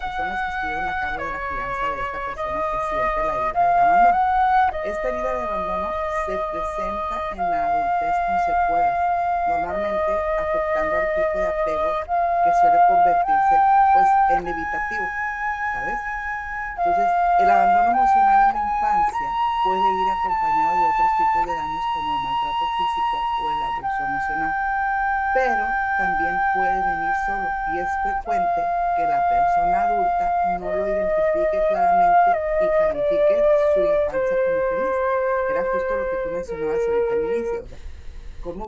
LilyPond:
\new Staff \with { instrumentName = "flute" } { \time 4/4 \tempo 4 = 51 fis''4 cis''4 dis''4 f''8 fis''8 | dis''2~ dis''16 f''4.~ f''16~ | f''16 dis''2 f''4 g''8.~ | g''16 gis''2 f''4 g''8 gis''16~ |
gis''16 ais''4 a''4 ais''4.~ ais''16~ | ais''16 g''2.~ g''8. | f''2 dis''4 f''8 dis''8 | d''4 c''2 ais'4 | }